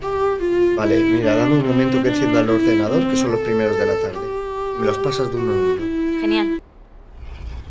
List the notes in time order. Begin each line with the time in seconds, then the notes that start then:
0.02 G4
0.39 F4
0.82 E4
1.21 D4
1.64 C4
2.05 D4
2.47 E4
2.86 C4
3.29 A4
4.14 G4
5.36 F#4
5.78 E4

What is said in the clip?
Vale, mira, dame un momento que encienda el ordenador, que son los primeros de la tarde. Y me los pasas de uno en uno. Genial.